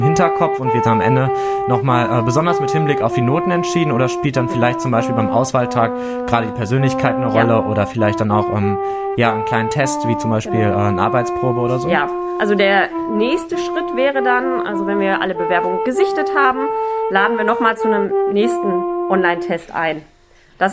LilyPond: \new Staff \with { instrumentName = "saxophone" } { \time 4/4 \tempo 4 = 98 g'4 a'4 g'4 e'4 | g'4 f'2 e'4 | c'4 b2 c'4~ | c'4 e'8 f'8 g'4 a'4 |
d'4 f'2.~ | f'4 e'4 f'4 g'8 f'8 | e'4 a'4 g'4 a'4 | ais'4 a'8 g'8 f'2 | }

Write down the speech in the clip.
Hinterkopf und wird am Ende nochmal äh, besonders mit Hinblick auf die Noten entschieden oder spielt dann vielleicht zum Beispiel beim Auswahltag gerade die Persönlichkeit eine Rolle ja. oder vielleicht dann auch ähm, ja einen kleinen Test wie zum Beispiel genau. äh, eine Arbeitsprobe oder so? Ja, also der nächste Schritt wäre dann, also wenn wir alle Bewerbungen gesichtet haben, laden wir nochmal zu einem nächsten Online-Test ein. Das